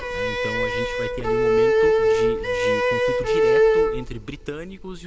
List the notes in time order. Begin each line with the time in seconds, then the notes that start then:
0.00 B4
1.23 A4
2.43 B4
3.23 A4